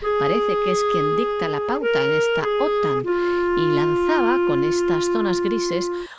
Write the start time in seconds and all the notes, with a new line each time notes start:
0.02 G#4
1.81 A#4
2.42 G#4
3.03 F4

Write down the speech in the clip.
Parece que es quien dicta la pauta en esta OTAN y lanzaba con estas zonas grises